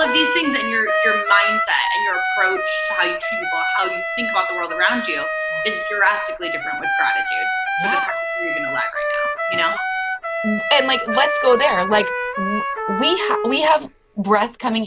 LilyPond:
\new Staff \with { instrumentName = "trumpet" } { \time 4/4 \tempo 4 = 141 b'4 cis''4 dis''4 e''4 | ais''4 fis''4 dis''4. e''8 | fis''4 e''2 dis''4~ | dis''2. e''8 fis''8 |
g''4 fis''4 g''4 e''4~ | e''4 d''4 e''4 fis''4 | e''2 d''4 cis''4 | b'4 cis''4 a'4 gis'4 | }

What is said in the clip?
of these things and your your mindset and your approach to how you treat people, how you think about the world around you is drastically different with gratitude for the fact that you're even alive right now. You know, and like let's go there. Like we have we have breath coming